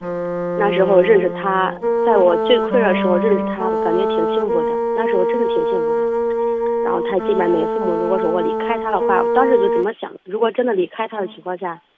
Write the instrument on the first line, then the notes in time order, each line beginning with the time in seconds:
bassoon
0.00 F3
1.81 A#3
2.25 A3
2.69 G3
3.57 A3
4.46 A#3
7.17 A3
8.97 A#3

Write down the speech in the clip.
那时候认识他。在我最困扰的时候认识他，我感觉挺幸福的。那时候真的挺幸福的。然后他这边没父母，如果说我离开他的话，当时就这么想：如果真的离开他的情况下，